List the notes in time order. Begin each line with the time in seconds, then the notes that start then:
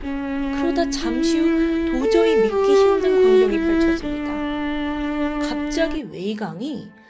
0.02 C#4
1.01 E4
2.00 A4
2.49 G4
2.98 F#4
3.50 E4
4.01 D4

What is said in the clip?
그러다 잠시 후 도저히 믿기 힘든 광경이 펼쳐집니다. 갑자기 웨이강이